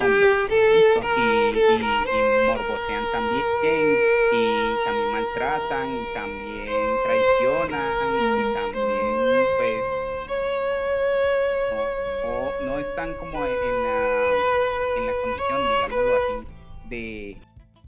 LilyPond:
\new Staff \with { instrumentName = "violin" } { \time 4/4 \tempo 4 = 117 g'4 a'4 ais'4 a'8 ais'8 | c''4 ais'2.~ | ais'1~ | ais'4 c''2 ais'4~ |
ais'4 c''2. | cis''1~ | cis''2 b'2~ | b'2 cis''4 b'4 | }